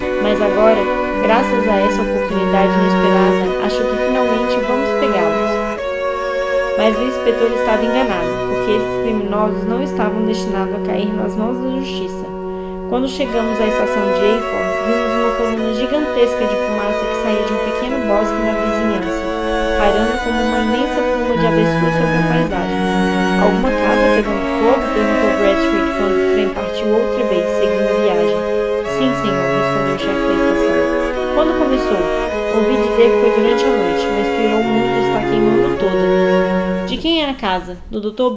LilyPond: <<
  \new Staff \with { instrumentName = "violin" } { \time 4/4 \tempo 4 = 52 b'2 cis''4 dis''4 | e''4 cis''4 dis''2 | cis''2.~ cis''8 dis''8 | e''4. dis''2 e''8~ |
e''8 fis''2 gis''4 fis''8~ | fis''8 gis''8 e''2 dis''4~ | dis''4 e''4 cis''4 dis''4~ | dis''4 f''2 cis''4 | }
  \new Staff \with { instrumentName = "violin" } { \time 4/4 fis'4 b'4 ais'4 b'4~ | b'4 cis''4. b'16 ais'16 b'4 | ais'2.~ ais'8 b'8~ | b'8 cis''4 b'2~ b'8~ |
b'8 cis''4 b'2 ais'8~ | ais'8 c''8 cis''2 c''4~ | c''4 cis''4 gis'4 fis'4 | b'2 ais'8 gis'8 ais'4 | }
  \new Staff \with { instrumentName = "viola" } { \time 4/4 d'2 fis'2 | gis'4 fis'2.~ | fis'1~ | fis'2.~ fis'8 e'8~ |
e'4. dis'4 e'8 dis'8 cis'8~ | cis'8 dis'8 cis'8 dis'8 e'8 fis'8 gis'4~ | gis'2 e'4 dis'4 | gis'2 fis'8 f'8 fis'4 | }
  \new Staff \with { instrumentName = "cello" } { \time 4/4 b4 g4 fis4 b4 | gis4 ais4 b4 b,4 | fis2.~ fis8 b8~ | b8 ais4 b4 a4 gis8~ |
gis8 a4 b4 e4 fis8~ | fis8 gis8 ais8 c'8 cis'4 gis4~ | gis4 cis4 cis'8 b4 ais8 | gis4 cis'4 cis4 fis4 | }
>>